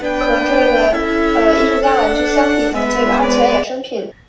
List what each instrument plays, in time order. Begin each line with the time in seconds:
0.00 cello B3, viola D4, violin B4 G5
0.91 cello C#4, viola E4, violin A4 E5
1.82 viola D4, cello D4, violin F#5
2.73 cello G#3, viola B3, violin B4 E5
3.22 violin D5